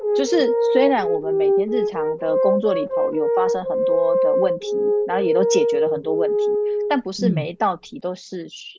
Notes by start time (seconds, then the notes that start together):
0.00 G#4
0.23 A#4
0.97 G#4
1.21 G4
1.67 G#4
1.94 A#4
2.19 C5
2.62 C#5
2.89 C5
3.12 A#4
3.63 C5
4.60 G#4
5.09 A#4
6.04 G#4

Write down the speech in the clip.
就是虽然我们每天日常的工作里头有发生很多的问题，然后也都解决了很多问题，但不是每一道题都是